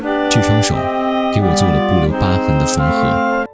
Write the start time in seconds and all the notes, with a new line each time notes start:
0.00 B3 D4 G4 D5
0.70 C4 D#5
1.37 G3 B3 D5
1.73 F4
2.07 G#3 C4 D#4 C5
2.77 A3 C5 F5